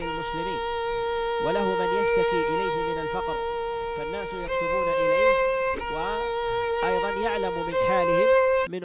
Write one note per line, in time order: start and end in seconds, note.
0.00 4.47 A#4
4.47 5.76 C5
5.79 7.71 A#4
7.71 8.67 C5